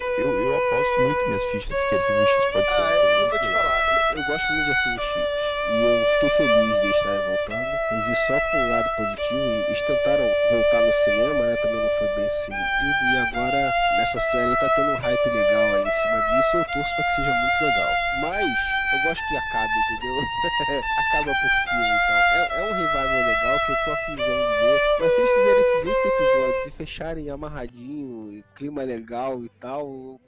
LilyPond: \new Staff \with { instrumentName = "violin" } { \time 4/4 \tempo 4 = 72 b'2 cis''4 d''4 | e''4 fis''4 d''2~ | d''4 e''2 d''4~ | d''2. g''4 |
f''4 e''4 d''4 e''4 | f''2 g''4 a''4 | ais''4 a''8 g''8 f''4 e''4~ | e''4 d''4 b'4 c''4 | }